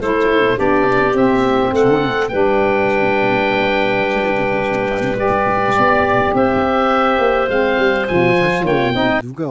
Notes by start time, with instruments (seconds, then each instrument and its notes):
0.00 tuba A3, saxophone E4, clarinet A4, oboe C5
0.55 tuba B3, saxophone D4, clarinet G4, oboe D5
1.13 tuba C4, saxophone C4, oboe E5
1.71 tuba A3, clarinet A4, oboe F#5
2.28 tuba G3, saxophone D4, clarinet B4, oboe G5
5.16 saxophone G4, oboe D5
5.77 tuba B3, clarinet D5
6.33 tuba C4, clarinet C5, oboe E5
7.18 tuba A#3
7.48 tuba G#3, saxophone C4, oboe F5
7.78 tuba G3
8.07 tuba F3, saxophone F4, oboe G#5
8.63 tuba A#3, clarinet C#5, oboe G5
8.93 tuba C4, saxophone D#4, clarinet D#5